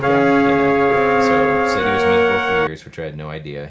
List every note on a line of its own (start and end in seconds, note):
0.00 0.90 C#4
0.00 1.78 G#4
0.00 2.67 C#5
0.00 1.79 F5
0.92 1.80 C4
1.78 2.67 A#3
1.78 2.67 A#4
1.78 2.67 F#5